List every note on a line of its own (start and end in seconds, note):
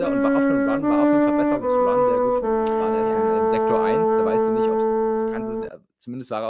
0.00 0.80 C#4
0.80 1.60 D4
1.60 2.41 B3
2.41 5.65 A3